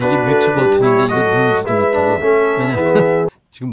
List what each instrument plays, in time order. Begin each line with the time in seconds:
0.00 tuba B3, trombone D4, horn F#4, trumpet B4
0.25 tuba A3
0.56 tuba G3, horn G4
0.81 trombone E4, trumpet C#5
1.08 tuba F#3, trombone F#4, horn A4, trumpet D#5
1.64 tuba G#3, trombone E4, horn B4, trumpet E5
1.92 trombone D4
2.20 tuba A3, trombone C#4, horn A4
2.72 tuba E3, trombone B3, horn G#4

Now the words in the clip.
이게 뮤트 버튼인데 이거 누르지도 못하고 왜냐면 지금